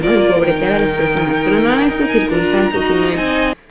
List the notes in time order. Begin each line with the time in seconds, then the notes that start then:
0.00 A#3 F4 A#4 D5
0.42 D#3 D#4 G5
1.88 D#4
2.07 G#5
2.29 D4 F4 A#5
2.71 D#4 F#4 D#5
3.12 C4 D#4 G#5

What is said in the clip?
¿no? Empobretear a las personas, pero no en estas circunstancias, sino en